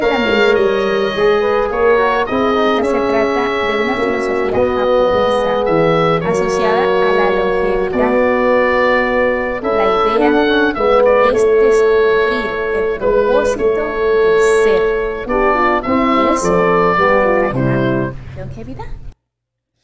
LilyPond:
<<
  \new Staff \with { instrumentName = "oboe" } { \time 4/4 \tempo 4 = 106 f''4 dis''2 cis''4 | dis''4 e''2. | dis''2 e''4 cis''4~ | cis''2 d''2~ |
d''4 e''4 fis''4 e''8 d''8 | cis''2. b'4 | cis''2. d''4 | e''4 d''2 c''4 | }
  \new Staff \with { instrumentName = "horn" } { \time 4/4 cis''2~ cis''8 b'8 ais'4 | gis'2. fis'4~ | fis'4 gis'2 fis'4~ | fis'1~ |
fis'4 a'2 b'4 | a'2. b'4 | a'2. g'8 f'8 | e'4 a'4 g'8 f'8 e'4 | }
  \new Staff \with { instrumentName = "trombone" } { \time 4/4 ais'2 gis'4. fis'8 | e'8 dis'8 cis'2. | b2. ais4~ | ais2 b2~ |
b4 e'4 d'8 cis'8 b4 | e'1~ | e'2. d'4 | c'2 b4 g4 | }
  \new Staff \with { instrumentName = "tuba" } { \time 4/4 ais8 gis8 g4 gis4 ais4 | c'4 cis'2 ais4 | b4 gis4 e4 fis4~ | fis2 b2~ |
b4 cis'4 d'4 gis4 | a2. gis4 | a2. b4 | c'4 f4 g4 c4 | }
>>